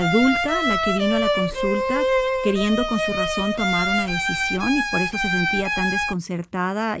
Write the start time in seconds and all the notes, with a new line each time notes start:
0.00 F5
0.47 E5
0.98 D5
1.54 C5
2.55 D#5
3.57 F5
4.07 G5
4.60 G#5
5.12 G5
5.64 G#5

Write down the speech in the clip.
adulta la que vino a la consulta queriendo con su razón tomar una decisión y por eso se sentía tan desconcertada